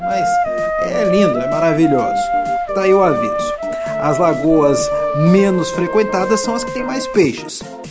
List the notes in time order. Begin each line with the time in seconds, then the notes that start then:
0.00 F5
0.44 D#5
0.91 D5
1.34 E5
1.81 F5
2.67 D5
3.57 E5
4.49 D5
5.36 C5